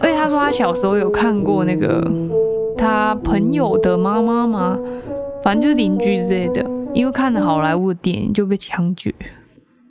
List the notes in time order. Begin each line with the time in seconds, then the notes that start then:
0.00 C#4
0.47 B3
0.90 G#3
1.38 D#3
1.87 E3
2.29 A3
2.75 B3
3.22 E3
3.67 A3
4.12 A#3
4.57 B3
5.06 C#4
5.52 D4
5.96 A#3
6.42 B3
6.86 C#4
7.34 D4